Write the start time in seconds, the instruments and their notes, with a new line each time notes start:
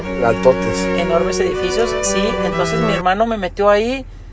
0.00 cello F#3, viola C#4, violin A#4 C#5
1.04 viola F#4
1.52 cello B3, violin B4 D5
1.78 cello A3
2.03 cello G3, viola G4
2.30 cello F#3
2.51 cello E3, violin E5
2.80 violin C#5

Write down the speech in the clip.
altotes. Enormes edificios, sí. Entonces mi hermano me metió ahí.